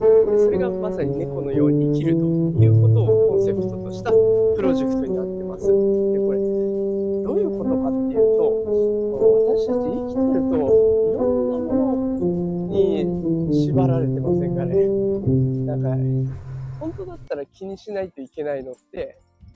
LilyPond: \new Staff \with { instrumentName = "tuba" } { \time 4/4 \tempo 4 = 118 a8 gis8 fis4 cis4 d4 | e4 a,4 a8 g8 fis4 | a4 c'4 fis4 g4~ | g2. c'4 |
a4 gis4 a4 b4 | c'4 a4 b4 c'4 | f4 g8 f8 e8 d8 c4 | f4 g4 c2 | }